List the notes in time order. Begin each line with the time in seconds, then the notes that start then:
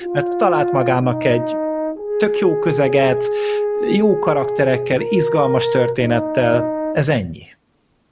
0.00 F4
0.98 D#4
1.96 G#4
4.97 A#4
5.97 D#4